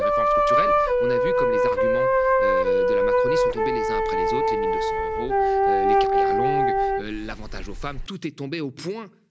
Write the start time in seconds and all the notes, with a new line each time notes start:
0.00 D5
0.87 B4
1.76 C5
2.64 B4
3.55 A4
5.28 G4